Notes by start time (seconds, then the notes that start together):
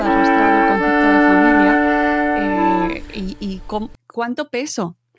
0.00 C#4 E4 A4 G5
0.77 D4 F#5
2.48 E4 A5